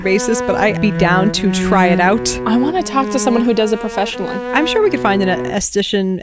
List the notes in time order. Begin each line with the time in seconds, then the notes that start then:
0.03 B3
0.67 E3
1.34 F#3
2.05 B2
2.77 G#3
3.45 A#3
4.12 B3
4.83 B2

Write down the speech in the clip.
basis, but I'd be down to try it out. I want to talk to someone who does it professionally. I'm sure we could find an esthetician,